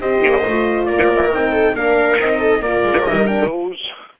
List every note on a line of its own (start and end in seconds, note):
0.00 0.21 C4
0.00 0.44 G4
0.00 0.88 C5
0.00 0.85 D#5
0.21 0.43 A#3
0.46 0.89 A3
0.46 1.31 F4
0.85 1.32 A#3
0.85 1.51 A#4
0.85 1.29 D5
1.31 1.74 C4
1.31 1.75 D#4
1.31 1.75 G5
1.51 1.73 A4
1.74 2.18 A#3
1.74 2.19 D4
1.74 2.39 A#4
1.74 2.19 F5
2.19 2.60 C4
2.19 2.63 D#4
2.19 2.62 D#5
2.39 2.60 A4
2.60 2.82 A#3
2.60 3.07 F4
2.60 3.48 A#4
2.60 3.05 D5
2.83 3.05 G#3
3.05 3.48 G3
3.05 3.27 D#4
3.05 3.26 D#5
3.26 3.48 D4
3.26 3.48 G5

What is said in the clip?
you know there are there are those